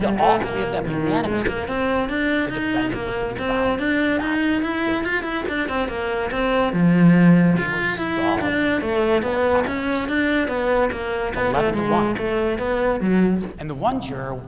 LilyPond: \new Staff \with { instrumentName = "cello" } { \time 4/4 \tempo 4 = 143 g8 a8 ais4 dis4 gis8 ais8 | c'4 d'4 dis'4 ais4 | c'4 d'4 dis'4 e'4 | f'8 e'8 d'8 c'8 ais4 c'4 |
f2 f'4 e'4 | d'4 a4 b4 cis'4 | d'4 b4 ais4 b8 a8 | gis4 a4 b4 fis4 | }